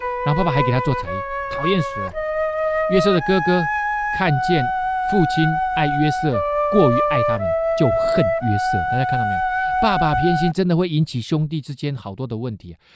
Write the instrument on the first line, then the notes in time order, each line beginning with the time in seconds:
flute
0.00 B4
1.05 C#5
2.12 D#5
3.17 G#5
4.23 F#5
6.32 D5
7.37 E5
8.40 F#5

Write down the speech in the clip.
然后爸爸还给他做彩衣，讨厌死了。约瑟的哥哥看见父亲爱约瑟过于爱他们，就恨约瑟。大家看到没有？爸爸偏心真的会引起兄弟之间好多的问题、啊。